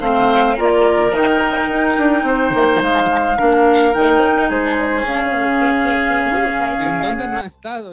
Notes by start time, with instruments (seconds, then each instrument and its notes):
0.00 bassoon A3, clarinet C4, oboe C5, flute F5
0.56 bassoon A#3, clarinet F4, oboe A#4, flute D5
1.11 bassoon D#3, clarinet D#4, flute G5
1.68 bassoon D#4
1.97 bassoon D4
2.23 bassoon C4, oboe C5
2.54 bassoon A#3
2.81 bassoon G#3, flute F5
3.37 bassoon A#3, clarinet D4, oboe A#4
3.93 bassoon D#3, clarinet D#4, flute G5
4.48 bassoon G#3, oboe G#4, flute C5
5.04 bassoon C#3, clarinet C#4, flute F5
7.17 flute F#5